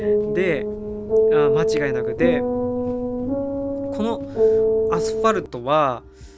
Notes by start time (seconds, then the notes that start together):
0.00 G#3
1.09 A3
2.21 B3
3.27 C#4
4.35 A3